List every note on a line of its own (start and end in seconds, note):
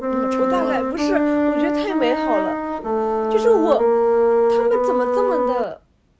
0.00 0.94 C4
0.96 1.87 D4
1.87 2.81 D#4
2.83 3.77 A3
3.77 4.70 A#3
4.70 5.63 B3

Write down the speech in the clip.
那么沉我大概不是，我觉得太美好了，就是我，他们怎么这么的